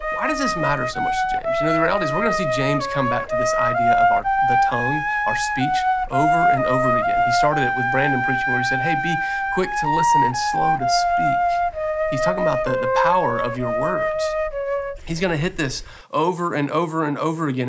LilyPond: \new Staff \with { instrumentName = "flute" } { \time 4/4 \tempo 4 = 128 dis''2 fis''4 e''4 | dis''2 cis''4 dis''4 | f''4 g''4 gis''2 | fis''4 f''4 dis''4 f''4 |
g''1~ | g''8 gis''8 ais''4 gis''8 g''8 f''4~ | f''4 dis''2 c''4 | cis''4 dis''2 cis''4 | }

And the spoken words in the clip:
Why does this matter so much to James? You know, the reality is we're going to see James come back to this idea of our the tongue, our speech, over and over again. He started it with Brandon preaching where he said, Hey, be quick to listen and slow to speak. He's talking about the, the power of your words. He's going to hit this over and over and over again.